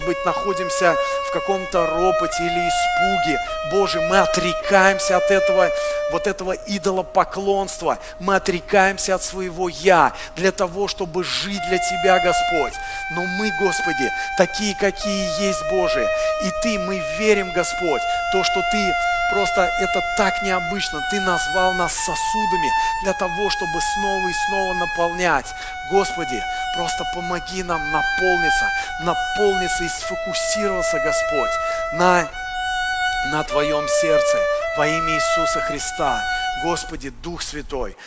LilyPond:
\new Staff \with { instrumentName = "violin" } { \time 4/4 \tempo 4 = 52 cis''4. dis''8 f''4 dis''4 | d''4. dis''2~ dis''8~ | dis''2 f''4 g''4~ | g''4 dis''2 f''4~ |
f''2 fis''4 a''4 | gis''2 fis''2 | g''4 fis''4 e''2 | fis''4 d''4 e''4 fis''4 | }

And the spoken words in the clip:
быть, находимся в каком-то ропоте или испуге. Боже, мы отрекаемся от этого, вот этого идолопоклонства. Мы отрекаемся от своего «я» для того, чтобы жить для Тебя, Господь. Но мы, Господи, такие, какие есть, Божие. И Ты, мы верим, Господь, то, что Ты ты просто это так необычно. Ты назвал нас сосудами для того, чтобы снова и снова наполнять. Господи, просто помоги нам наполниться, наполниться и сфокусироваться, Господь, на на Твоем сердце во имя Иисуса Христа. Господи, Дух Святой,